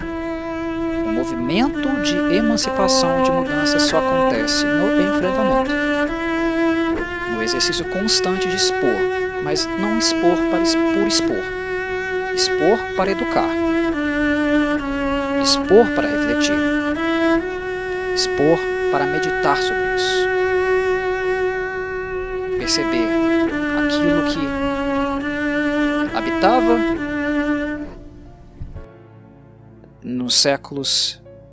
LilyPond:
\new Staff \with { instrumentName = "cello" } { \time 4/4 \tempo 4 = 69 e'2 d'4 c'4 | d'8 c'8 d'4 c'8 d'8 e'4 | f'4 fis'2 e'4~ | e'4 fis'2 e'4 |
d'4 cis'4 d'4. e'8 | fis'1~ | fis'2 e'4 d'4 | cis'4 d'4 e'4 d'4 | }